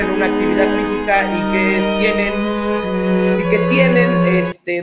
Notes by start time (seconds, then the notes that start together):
0.00 G#3 B3 D#4 G#4
1.10 G3 D#4 A#4 D#5
2.25 G#3 G#4 B4
2.83 F#3
3.38 F3 C#5